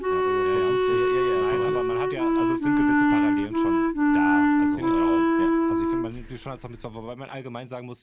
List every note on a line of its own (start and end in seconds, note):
0.00 2.15 F#4
2.15 2.59 E4
2.59 3.46 D4
3.50 3.93 E4
3.93 4.78 D4
4.78 6.10 E4